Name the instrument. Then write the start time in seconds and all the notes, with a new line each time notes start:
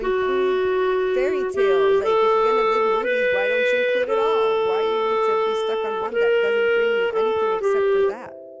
clarinet
0.01 F#4
1.54 G4
2.03 A4
3.04 B4
4.07 A4
6.11 A#4
7.12 A4
7.60 G4